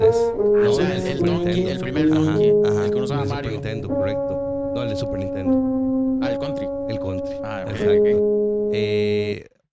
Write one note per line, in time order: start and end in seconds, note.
0.00 0.37 A#3
0.37 0.76 G#3
0.79 1.18 F#3
1.19 1.55 F3
1.55 1.94 F#3
1.94 2.32 D#3
2.32 3.10 G#3
3.10 3.87 C#3
3.89 5.44 C#4
5.44 6.21 C4
6.21 7.76 C#4
7.78 9.33 G#3